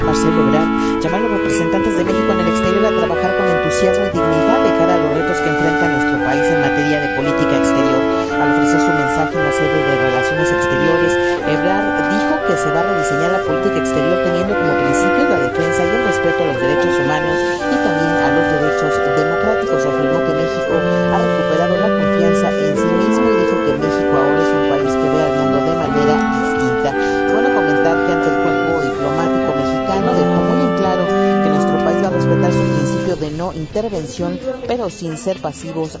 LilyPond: <<
  \new Staff \with { instrumentName = "clarinet" } { \time 4/4 \tempo 4 = 58 a'4 b'4 cis''4 d''4 | e''4 fis''4 g''4 e''4 | f''4 g''4 a''4 g''4 | f''4 e''4 f''4 g''4 |
a''4 g''4 f''4 e''4 | d''2 c''4 d''4 | e''4 fis''4 g''4 f''4 | e''4 d''2 c''4 | }
  \new Staff \with { instrumentName = "clarinet" } { \time 4/4 e'2 a'4 b'4 | a'2 b'4. a'8~ | a'4 c''2 d''4~ | d''4 c''4 b'4 c''4~ |
c''4 d''2 c''4~ | c''4 b'4 a'4 g'4~ | g'4 a'4 g'2~ | g'4 a'4 g'8 f'8 e'4 | }
  \new Staff \with { instrumentName = "clarinet" } { \time 4/4 cis'4 e'4. fis'4. | e'4 d'2 e'4 | d'4 g'4 f'4 d'4 | g'2 f'4 g'4 |
f'4 d'4 g'2 | a'4 g'4 e'4 d'4 | c'2 d'2 | c'2 b4 g4 | }
  \new Staff \with { instrumentName = "double bass" } { \time 4/4 a4 gis4 a4 b4 | cis'4 d'4 b4 cis'4 | d'4 e'4 f'4 b4~ | b4 c'4 d'4 e'4 |
f'4 b2 c'4 | f4 g4 a4 b4 | c'4 a4 b2 | c'4 f4 g4 c4 | }
>>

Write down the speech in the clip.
Marcelo Ebrard llama a los representantes de México en el exterior a trabajar con entusiasmo y dignidad de cara a los retos que enfrenta nuestro país en materia de política exterior. Al ofrecer su mensaje en la sede de Relaciones Exteriores, Ebrard dijo que se va a rediseñar la política exterior teniendo como principios la defensa y el respeto a los derechos humanos y también a los derechos democráticos. Afirmó que México ha recuperado la confianza en sí mismo y dijo que México ahora es un país que ve al mundo de manera distinta. bueno, comentar que ante el cuerpo diplomático mexicano dejó muy en claro que nuestro país va a respetar su principio de no intervención, pero sin ser pasivos